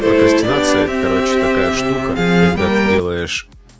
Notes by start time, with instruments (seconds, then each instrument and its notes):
0.00 cello A3, viola E4, violin A4 C5
0.42 cello B3, viola D4, violin G4 D5
0.86 cello C4, viola C4, violin E5
1.72 cello C3
2.15 cello F3, violin G#4 F5
2.55 cello G3, viola A#3, violin A#4 G5